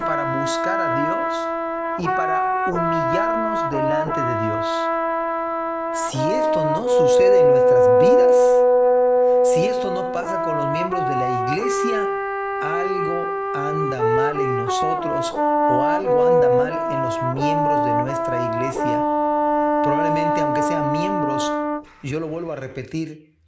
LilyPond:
\new Staff \with { instrumentName = "trombone" } { \time 4/4 \tempo 4 = 88 e'2. fis'4 | e'4. dis'8 e'2~ | e'4 dis'4 b2~ | b2. e'4 |
fis'4 g'2.~ | g'8 a'8 g'8 fis'8 e'8 d'4 b8~ | b8 e'4 d'4 e'4 d'8~ | d'1 | }